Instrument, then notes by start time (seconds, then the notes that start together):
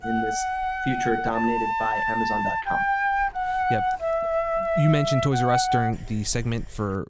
flute
0.00 F#5
1.32 A5
2.65 G5
3.32 F#5
3.99 E5
5.29 F#5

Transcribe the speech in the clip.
in this future dominated by amazon.com Yep. You mentioned Toys R Us during the segment for